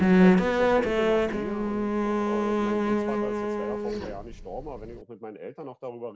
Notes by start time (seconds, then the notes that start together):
0.00 F#3
0.38 B3
0.83 A3
1.31 G#3